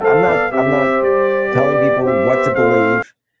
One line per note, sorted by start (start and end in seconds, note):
0.00 0.26 A3
0.00 0.51 A4
0.00 0.23 C5
0.00 0.52 F5
0.23 0.51 B3
0.23 0.49 D5
0.51 1.02 C4
0.51 2.54 G4
0.51 0.74 E5
0.51 1.03 E5
0.74 1.51 C5
1.02 1.51 G3
1.02 2.05 D5
1.51 2.02 B3
1.51 2.01 D5
2.01 2.28 C4
2.01 3.03 C5
2.01 2.54 E5
2.28 2.54 B3
2.54 3.03 A3
2.54 3.03 C4
2.54 3.03 F5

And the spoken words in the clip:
I'm not, I'm not telling people what to believe.